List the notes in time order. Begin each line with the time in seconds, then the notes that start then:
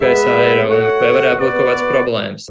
0.00 G#3 B3 B4 E5
0.67 A3 F#4 C#5 F#5
1.37 B3 B4 D5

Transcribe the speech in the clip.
gaisā ir, un vai varētu būt kaut kādas problēmas,